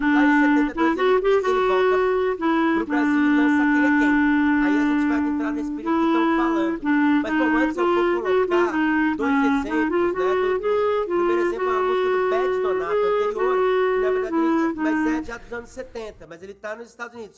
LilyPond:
\new Staff \with { instrumentName = "clarinet" } { \time 4/4 \tempo 4 = 126 d'4. e'8 fis'8 g'8 fis'4~ | fis'4 e'4 d'2~ | d'1~ | d'16 e'2 d'4 dis'8.~ |
dis'16 f'4 fis'8 f'8 dis'4 cis'8.~ | cis'16 dis'8 f'8 fis'4 gis'4 f'8.~ | f'16 fis'2~ fis'8. gis'4 | fis'2 e'4 dis'4 | }